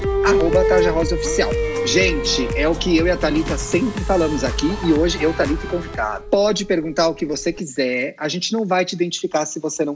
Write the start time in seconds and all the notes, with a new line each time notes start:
0.00 G4
0.46 A4
0.96 A#4
2.84 G#4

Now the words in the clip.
arroba. Gente, é o que eu e a Thalita sempre falamos aqui e hoje eu, Thalita e convidado. Pode perguntar o que você quiser, a gente não vai te identificar se você não